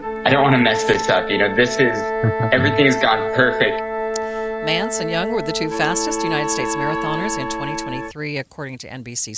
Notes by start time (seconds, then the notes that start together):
0.00 A3 C#4 A4
1.63 E5
5.67 E4 C#5 A5